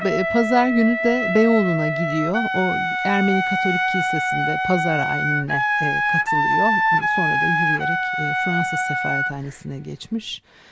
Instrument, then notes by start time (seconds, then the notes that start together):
trumpet
0.00 E5
2.33 F#5
5.47 G#5
6.26 A5
7.01 G#5
7.79 F#5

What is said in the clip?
e, pazar günü de Beyoğlu'na gidiyor. O Ermeni Katolik Kilisesi'nde pazar ayinine e, katılıyor. Sonra da yürüyerek e, Fransız sefarethanesine geçmiş.